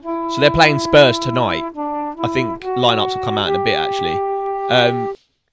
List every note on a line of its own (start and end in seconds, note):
0.00 1.71 E4
1.72 2.14 D4
2.14 2.57 E4
2.59 3.42 F#4
3.42 5.14 G4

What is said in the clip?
So they're playing Spurs tonight. I think lineups will come out in a bit actually. Um,